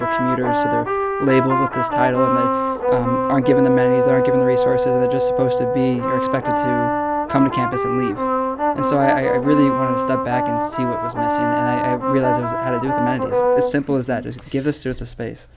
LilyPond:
\new Staff \with { instrumentName = "trombone" } { \time 4/4 \tempo 4 = 140 e'4 d'4 g'4 e'8 f'8 | e'8 d'8 c'4. b8 c'4 | b1~ | b2 c'4 d'4~ |
d'4 e'8 f'8 g'4 c'4 | d'8 c'8 d'8 b8 c'2 | d'4 e'4 d'2 | c'8 d'8 e'4 d'8. c'16 b4 | }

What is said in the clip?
were commuters, so they're labeled with this title and they um, aren't given the amenities, they aren't given the resources, and they're just supposed to be or expected to come to campus and leave. And so I, I really wanted to step back and see what was missing, and I, I realized it was had to do with amenities. As simple as that, just give the students a space.